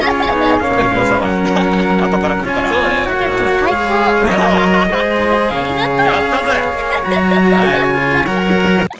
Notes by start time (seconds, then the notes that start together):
0.00 C#4 F4 G#4 C#5
0.29 B3 D#4
0.59 A#3 C#4 C#5 F5
0.92 G#3 B4
1.21 F#3 A#4 F#5
2.42 C#4 F4 C#5 G#5
2.78 C4
3.05 A#3 F#4 F#5
3.66 G#3 G#4 F5
4.27 F#3 A#4 D#5
4.89 G#3 G#4 C5
5.49 C#3 C#5 F5
6.12 C#4
6.46 B3
6.73 A#3
7.02 F#3 F#4 A#5
7.65 C#3 G#5
7.94 F4
8.26 F#3 A#4 F#5